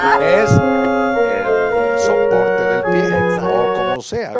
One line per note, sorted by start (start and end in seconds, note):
0.00 0.58 C#4
0.00 1.13 G#4
0.00 1.42 C#5
0.00 2.28 F5
0.60 1.17 C4
1.13 1.44 A#3
1.13 1.42 A#4
1.43 1.72 A3
1.43 1.71 C5
1.43 1.72 D#5
1.71 2.01 A#3
1.71 2.83 A#4
1.71 3.12 C#5
2.02 2.30 G#3
2.29 2.85 F#3
2.29 2.82 F#5
2.82 3.41 F3
2.82 3.39 G#4
2.82 3.39 G#5
3.12 3.39 B4
3.39 3.96 F#3
3.39 3.96 F#4
3.39 3.81 A#4
3.39 3.96 C#5
3.82 3.96 C5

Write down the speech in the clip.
es el soporte del pie. Exacto. O como sea.